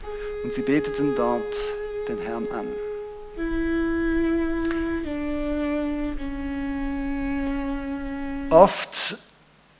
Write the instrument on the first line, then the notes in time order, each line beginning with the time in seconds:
viola
0.03 G#4
3.37 E4
5.04 D4
6.17 C#4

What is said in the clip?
Und sie beteten dort den Herrn an. Oft